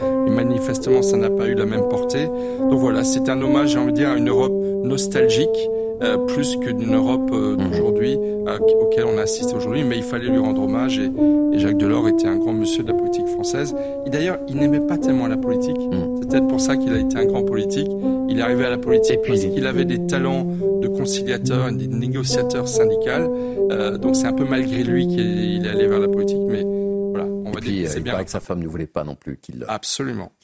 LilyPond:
\new Staff \with { instrumentName = "tuba" } { \time 4/4 \tempo 4 = 70 c'4 g4 b4 c'4 | d'4 g4 a4 b4 | c'4 gis4 a4 b4 | c'4 d'4 e'4 f'4 |
cis'4 d'8 c'8 b4 c'4 | g4 c'8 b8 a8 g8 f4 | g4 c4 b8 a8 b8 g8 | c'4 f4 g2 | }